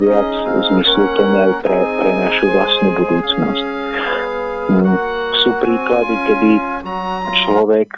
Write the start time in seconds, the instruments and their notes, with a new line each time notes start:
0.00 bassoon C#4, trombone D#4, saxophone G#4, oboe D#5
0.43 bassoon C4, oboe F5
0.83 bassoon A#3, trombone C#4, saxophone A#4, oboe F#5
1.62 bassoon C4, trombone D#4, saxophone G#4, oboe G#5
2.42 bassoon G#3, trombone G#4, saxophone C5
3.22 bassoon C#4, saxophone C#5, oboe F5
4.03 bassoon B3
4.83 bassoon A#3, trombone F#4, oboe F#5
5.63 bassoon C4, oboe G#5
6.01 bassoon C#4, trombone F4
6.82 bassoon F#3, trombone F#4, oboe A#5
7.23 trombone F4